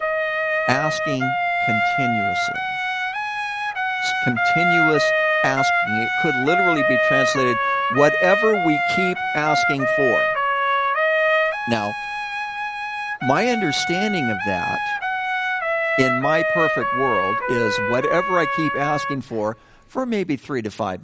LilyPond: \new Staff \with { instrumentName = "trumpet" } { \time 4/4 \tempo 4 = 100 dis''2 f''2~ | f''16 fis''4 gis''4 fis''4 f''8.~ | f''16 dis''4 f''8 fis''4 f''8 dis''8.~ | dis''16 cis''4 dis''4 f''4 fis''8 f''16~ |
f''16 dis''4 cis''4 dis''4 gis''8.~ | gis''2 fis''2 | gis''4 fis''4 e''4 dis''4 | cis''4 b'4 cis''2 | }